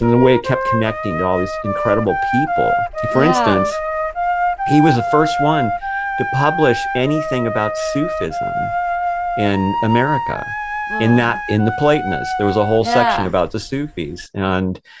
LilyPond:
\new Staff \with { instrumentName = "flute" } { \time 4/4 \tempo 4 = 145 ais'4 c''4 dis''2 | d''4 g''4 f''4 dis''4 | d''4 dis''4 f''4 g''4 | f''2 g''2~ |
g''4 dis''2. | f''2. ais''4~ | ais''4 gis''2. | fis''2. f''4 | }